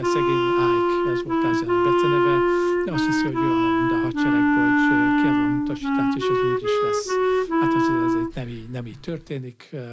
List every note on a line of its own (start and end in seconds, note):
0.00 1.24 F4
1.25 1.65 E4
1.65 2.88 F4
2.88 3.30 D#4
3.32 4.12 E4
4.12 5.78 D4
5.80 6.17 C#4
6.17 6.59 F#4
6.61 7.02 G#4
7.05 7.46 F#4
7.47 8.29 E4